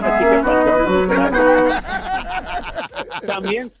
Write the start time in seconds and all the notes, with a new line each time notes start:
0.00 G#3 B3 G#4 E5
0.20 A#3 C#4
0.41 B3 D#4 F#4 D#5
0.65 B4
0.76 E4
0.85 F#3 F#4 C#5
1.07 C#4 A#4
1.29 B3 D#4 F#4 B4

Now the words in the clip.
una chica panzona, miserable. También